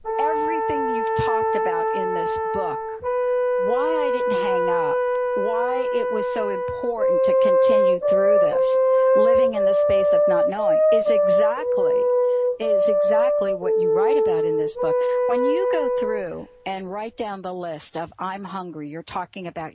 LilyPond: \new Staff \with { instrumentName = "horn" } { \time 4/4 \tempo 4 = 118 a'1~ | a'2 b'2~ | b'1~ | b'4.~ b'16 c''2 d''16~ |
d''8. c''2 d''4~ d''16~ | d''8. dis''4 d''4 b'4~ b'16~ | b'8. d''2 a'4~ a'16~ | a'4 b'2. | }